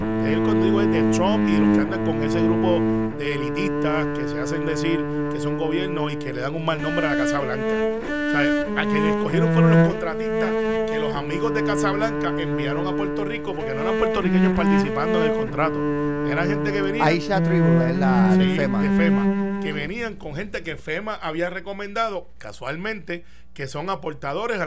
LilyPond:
\new Staff \with { instrumentName = "cello" } { \time 4/4 \tempo 4 = 97 a,2 gis,4 a,4~ | a,4 d2.~ | d2. d'4 | a4 d'4 gis4 e4 |
a2 d2~ | d2 a4 fis8 g8 | a4 d2. | e4 fis4 g2 | }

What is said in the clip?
De él cuando digo es de Trump y los que andan con ese grupo de elitistas que se hacen decir que son gobiernos y que le dan un mal nombre a la Casa Blanca. O sea, a quienes escogieron fueron los contratistas que los amigos de Casa Blanca enviaron a Puerto Rico porque no eran puertorriqueños participando en el contrato. Eran gente que venía Aisha Tribble es la de FEMA. de FEMA, que venían con gente que FEMA había recomendado, casualmente, que son aportadores a